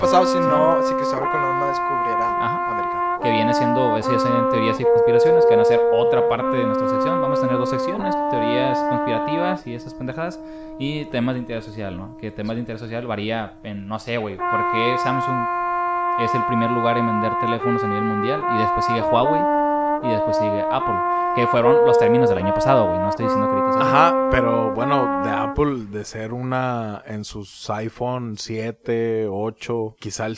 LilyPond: \new Staff \with { instrumentName = "trombone" } { \time 4/4 \tempo 4 = 75 c'4. f'2~ f'8 | d'4 c'4 ais2 | c'2 d'2 | dis'1~ |
dis'2 f'2~ | f'2 g'4 f'8. dis'16 | d'4 dis'4 f'4 ais4 | dis'4 c'2 cis'4 | }